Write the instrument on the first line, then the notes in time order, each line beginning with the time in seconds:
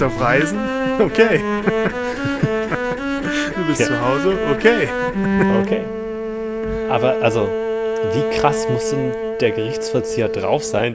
cello
0.00 E4
0.27 D4
0.54 C4
1.09 A3
1.36 G#3
1.63 A3
1.90 B3
2.16 C#4
2.40 A3
2.71 B3
2.98 C#4
3.23 D4
3.53 E4
3.79 D4
4.02 C#4
4.32 A3
4.60 D4
4.86 B3
5.13 G3
5.66 A3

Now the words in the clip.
auf Reisen? Okay. Du bist Ja. zu Hause? Okay. Okay. Aber also, wie krass muss denn der Gerichtsvollzieher drauf sein,